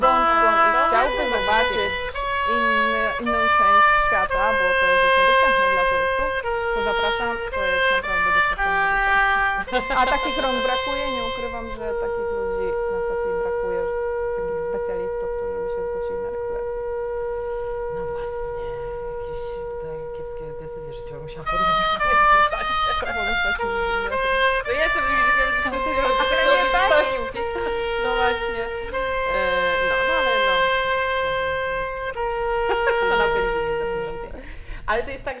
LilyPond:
\new Staff \with { instrumentName = "oboe" } { \time 4/4 \tempo 4 = 56 e'4 b'4 cis''4 d''4 | c''2 ais'4 c''8 d''8 | g'4 c''2 ais'4~ | ais'1~ |
ais'1 | dis''8 d''8 dis''8 f''8 ais'8 c''8 d''4 | c''4. ais'4. c''4~ | c''2 ais'2 | }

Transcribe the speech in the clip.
rączką tak, i chciałby zobaczyć inny, inną część świata, bo to jest dość niedostępne dla turystów, to zapraszam, to jest naprawdę doświadczenie życia. A takich rąk brakuje, nie ukrywam, że takich ludzi na stacji brakuje, takich mhm. specjalistów, którzy by się zgłosili na rekrutacji. No właśnie, jakieś tutaj kiepskie decyzje życiowe musiałam podjąć w międzyczasie. Trzeba zostać inżynierem. No ja jestem inżynierem z wykształcenia biotechnologiczności. No właśnie. E, no, no ale no, może nie jest jeszcze za późno. Na naukę nigdy nie jest za późno. Nigdy. Ale to jest tak,